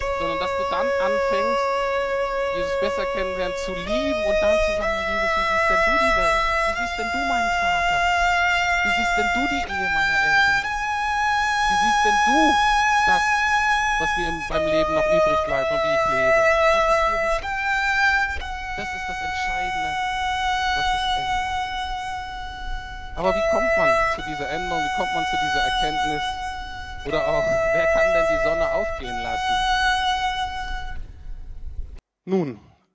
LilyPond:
\new Staff \with { instrumentName = "violin" } { \time 4/4 \tempo 4 = 62 cis''1 | dis''4 e''2 f''4~ | f''2 g''4 gis''4~ | gis''2. dis''4 |
e''2 g''4 fis''4~ | fis''1 | e''4 fis''2. | e''2 fis''2 | }